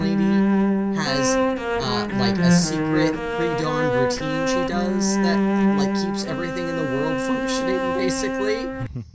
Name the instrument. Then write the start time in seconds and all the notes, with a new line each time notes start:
cello
0.00 G3
1.04 C4
1.57 A#3
1.83 G#3
2.11 G3
2.36 F3
2.62 D#3
3.14 A#3
3.64 B3
4.19 C4
4.71 G3
6.25 C4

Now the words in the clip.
lady has uh like a secret pre-dawn routine she does that uh, like keeps everything in the world functioning basically.